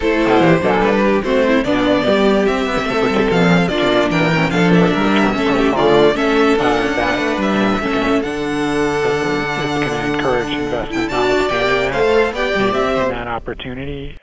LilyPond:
<<
  \new Staff \with { instrumentName = "violin" } { \time 4/4 \tempo 4 = 146 c''2 b'4 c''4 | d''2 e''2 | f''4 d''4 g''4 f''8 e''8~ | e''2 d''4 e''4 |
fis''2 e''2 | fis''1~ | fis''2~ fis''8 g''8 a''4 | g''4 f''4 g''4 e''4 | }
  \new Staff \with { instrumentName = "violin" } { \time 4/4 a'4 g'8 a'4 g'8 fis'8 e'8 | d'4 g'2 a'4~ | a'4 f'4 ais'4 a'4 | ais'4 a'8 g'8 f'4 a'4~ |
a'4 b'2 a'4~ | a'1~ | a'2. d''4~ | d''4 c''4 d''4. c''8 | }
  \new Staff \with { instrumentName = "viola" } { \time 4/4 e'4. d'4. c'4 | b2 c'2~ | c'4 d'4. cis'8 d'4~ | d'4 cis'4 a4 cis'4 |
d'2. cis'4 | d'1~ | d'2~ d'8 e'8 fis'4 | g'4 a'4 g'2 | }
  \new Staff \with { instrumentName = "cello" } { \time 4/4 a4 e8 fis8 g4 a4 | b4 g4 c'8 b8 a8 g8 | f4 ais4 e4 f4 | g4 a4 d4 a4 |
d'8 cis'8 b8 a8 g4 a4 | d1~ | d2. d'4 | ais4 a4 b8 g8 c'4 | }
>>